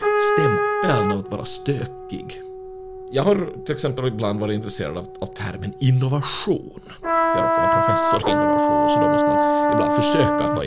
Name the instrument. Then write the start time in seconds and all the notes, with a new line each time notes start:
trombone
0.01 G#4
1.17 F#4
7.03 E4
8.27 D4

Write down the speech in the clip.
stämpeln av att vara stökig. Jag har till exempel ibland varit intresserad av, av termen innovation. För jag råkar vara professor i innovation så då måste man ibland försöka att vara